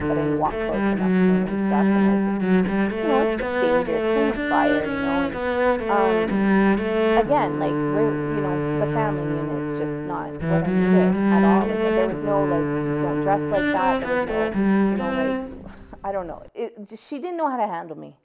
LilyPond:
\new Staff \with { instrumentName = "cello" } { \time 4/4 \tempo 4 = 124 d4 a8 g8 fis4 g4~ | g4 fis8 g8 a4 b4 | a4 d'4 cis'4 b4 | a4 g4 a4 d4~ |
d1~ | d4. e8 fis4 g4 | a4 d2. | d'8 c'8 b8 a8 g4 c'4 | }